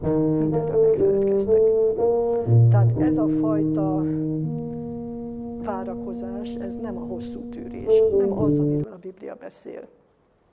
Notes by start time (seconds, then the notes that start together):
0.02 D#3
0.51 A#3
0.72 A3
0.99 G3
1.46 A3
1.98 A#3
2.46 A#2
2.96 D#3
4.42 A#3
7.86 A3
8.10 G3
8.38 D3